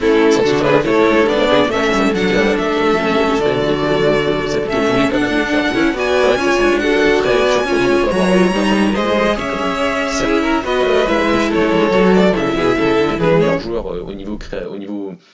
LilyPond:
<<
  \new Staff \with { instrumentName = "violin" } { \time 4/4 \tempo 4 = 141 a'4. b'8 cis''4 d''4 | e''4 fis''4 e''2 | d''2. e''4 | fis''2 gis''2 |
fis''4 gis''2 ais''4~ | ais''4 dis''4 e''2~ | e''4 dis''4 e''4 cis''4~ | cis''8 d''8 e''2 b'8 cis''8 | }
  \new Staff \with { instrumentName = "violin" } { \time 4/4 e'4 fis'8 gis'8 a'4. gis'8 | a'1~ | a'1~ | a'2 d''4 cis''4 |
a'4 d''4 cis''2~ | cis''4 c''4 cis''2 | gis'8 ais'8 b'2 a'4~ | a'4. gis'8 a'4 gis'4 | }
  \new Staff \with { instrumentName = "viola" } { \time 4/4 cis'4 d'4 e'4 d'4 | cis'4 d'2 cis'4 | fis'2. cis'4 | d'4. e'8 fis'4 f'4 |
fis'2 f'4 fis'8 f'8 | dis'4 gis'2. | e'4 fis'4 e'2 | fis'4 e'2~ e'8 cis'8 | }
  \new Staff \with { instrumentName = "cello" } { \time 4/4 a4 d4 a4 b4 | a8 g8 fis8 g8 a2 | d2. a4 | d'4. cis'8 b4 cis'8 d'8~ |
d'4 b4 cis'4 fis4 | g4 gis4 cis'2~ | cis'4 b8 a8 gis4 a8 gis8 | fis4 cis8 b,8 cis8 d8 e4 | }
>>